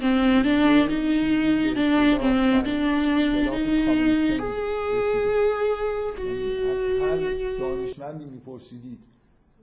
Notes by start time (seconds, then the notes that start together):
0.00 C4
0.44 D4
0.89 D#4
1.75 D4
2.19 C4
2.64 D4
3.51 D#4
4.38 G#4
6.17 F#4